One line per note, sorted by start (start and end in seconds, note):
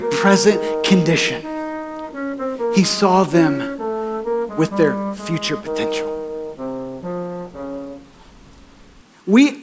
0.00 0.47 A#3
0.48 1.41 D#3
1.41 2.12 D#4
2.12 2.35 C#4
2.38 2.57 C4
2.57 2.80 A#3
2.80 3.26 G#3
3.31 3.77 C#4
3.77 4.24 A3
4.24 4.47 A#3
4.48 4.69 G#3
4.69 5.16 G3
5.17 5.63 G#3
5.63 6.55 D#3
6.55 7.02 C3
7.02 7.49 F3
7.53 7.99 C#3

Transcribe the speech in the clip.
present condition, He saw them with their future potential. We,